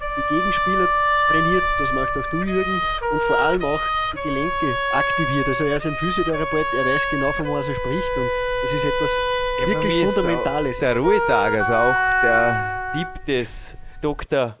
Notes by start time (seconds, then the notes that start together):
0.00 D5
2.46 D#5
3.01 A#4
3.60 D#5
4.15 C#5
5.80 D#5
6.32 C#5
7.44 B4
11.02 A#4
11.57 F#4